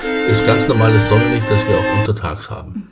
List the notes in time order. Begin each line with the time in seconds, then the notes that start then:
0.00 C4 D#4 A4 F5
0.69 D4 A#4 G5
1.38 C4 D#4 C5 A5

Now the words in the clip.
ist ganz normales Sonnenlicht, das wir auch untertags haben.